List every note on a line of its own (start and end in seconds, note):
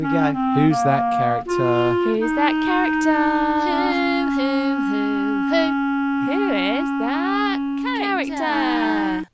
0.00 0.32 C#4
0.32 0.69 C4
0.69 1.43 A#3
1.45 2.18 F4
2.18 3.66 D#4
3.67 8.48 C#4
8.48 9.22 D#4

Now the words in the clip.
we go. Who's that character? Who's that character? Who who who who? Who is that character?